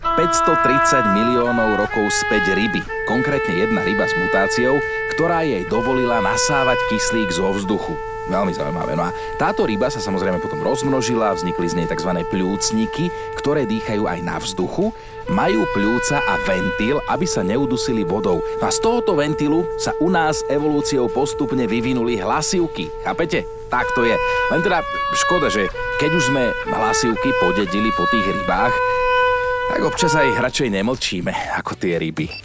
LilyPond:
\new Staff \with { instrumentName = "oboe" } { \time 4/4 \tempo 4 = 63 e'4. fis'8 gis'4 a'4~ | a'2 b'2 | a'1~ | a'1 |
b'2 a'2~ | a'1~ | a'4 b'4 cis''4 b'4 | a'8 b'8 cis''4 b'4. ais'8 | }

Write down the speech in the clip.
530 miliónov rokov späť ryby. Konkrétne jedna ryba s mutáciou, ktorá jej dovolila nasávať kyslík zo vzduchu. Veľmi zaujímavé. No a táto ryba sa samozrejme potom rozmnožila, vznikli z nej tzv. pľúcniky, ktoré dýchajú aj na vzduchu, majú pľúca a ventil, aby sa neudusili vodou. No a z tohoto ventilu sa u nás evolúciou postupne vyvinuli hlasivky. Chápete? Tak to je. Len teda škoda, že keď už sme hlasivky podedili po tých rybách, tak občas aj radšej nemlčíme ako tie ryby.